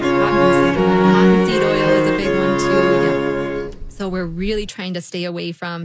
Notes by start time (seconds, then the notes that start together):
0.00 C#3 C#4 F4 C#5
0.74 F#3 F#4 A#4
1.46 D#3 D#4 C5
2.20 C#3 G#3 F4 C#5